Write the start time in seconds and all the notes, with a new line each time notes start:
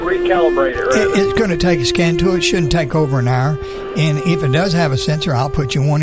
0.00 F4
0.74 G4
1.46 F4
2.91 G4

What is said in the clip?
recalibrate it, right? It- It's going to take a scan to it. Shouldn't take over an hour. And if it does have a sensor, I'll put you one